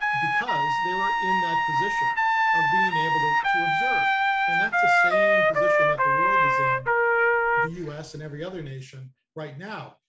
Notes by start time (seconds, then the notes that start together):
0.00 G#5
0.47 A#5
2.16 A5
2.90 A#5
3.44 G5
4.71 F5
5.10 D#5
5.54 D5
5.98 C5
6.86 A#4